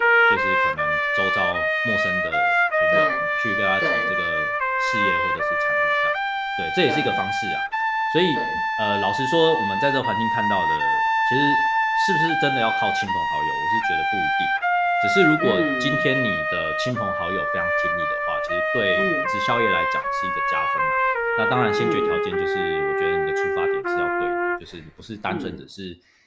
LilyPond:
\new Staff \with { instrumentName = "trumpet" } { \time 4/4 \tempo 4 = 78 ais'8 c''8 d''4 dis''4 f''8 dis''8 | d''2 c''4 d''4 | g''2 a''2~ | a''4 ais''4 a''2 |
g''4 ais''4 g''4 f''4 | dis''2 d''2 | dis''4 c''4 cis''4 c''8 ais'8 | gis'4 g'2 f'4 | }